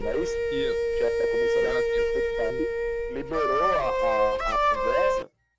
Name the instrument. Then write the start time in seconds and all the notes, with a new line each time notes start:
viola
0.00 A#4
3.33 D5
3.81 C5
4.40 E5
4.51 D5
4.74 C5